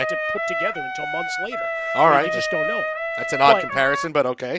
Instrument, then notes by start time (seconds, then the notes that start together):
trumpet
0.00 D#5
0.36 E5
0.74 F#5
1.51 E5
2.20 D#5
2.94 E5
3.68 C#5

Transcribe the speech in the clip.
get to put together until months later. All right. you just don't know. That's an odd But- comparison, but okay.